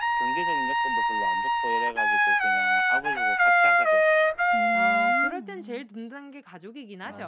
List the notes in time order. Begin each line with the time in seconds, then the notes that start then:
0.00 A#5
1.95 G#5
2.40 F#5
3.03 G#5
3.15 F#5
3.38 F5
3.84 D#5
4.38 F5